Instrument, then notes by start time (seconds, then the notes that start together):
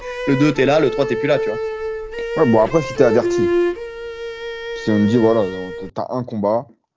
viola
0.00 B4
0.54 A4
2.12 A#4
2.69 C5
2.96 A4
3.21 F4
3.75 A#4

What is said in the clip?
le 2, t'es là, le 3, t'es plus là, tu vois. Ouais, bon, après, si t'es averti, si on te dit, voilà, t'as un combat,